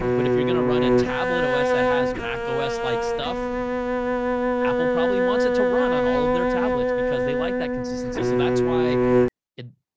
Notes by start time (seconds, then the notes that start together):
0.00 B2
1.05 B3
2.18 A#3
3.24 B3
8.19 B2